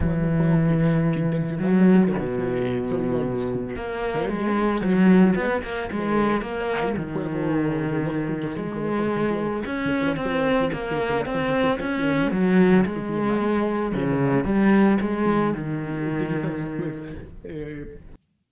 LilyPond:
\new Staff \with { instrumentName = "cello" } { \time 4/4 \tempo 4 = 112 e2. fis4 | b,2. ais4 | gis4 fis4 b8 ais8 gis4 | ais4 dis2. |
gis2 cis'4 c'4 | ais4 c'4 cis'4 fis4 | gis2 cis4 g4 | gis4 dis2. | }